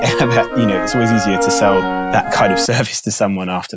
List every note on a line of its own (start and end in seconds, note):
0.00 0.48 A#3
0.00 0.49 F4
0.00 0.66 A#4
0.00 0.47 C#5
0.49 0.89 C4
0.49 0.90 D#4
0.49 0.89 D#5
0.72 1.33 G#4
0.89 1.33 C#4
0.89 2.22 C#4
0.89 1.77 F5
1.33 1.79 A#3
1.33 2.20 A#4
1.79 2.23 F#3
1.79 2.23 F#5
2.22 2.44 G#3
2.22 2.43 B3
2.22 2.66 G#4
2.22 2.66 F5
2.44 2.66 A#3
2.44 2.66 C#4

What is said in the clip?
but, you know, it's always easier to sell that kind of service to someone after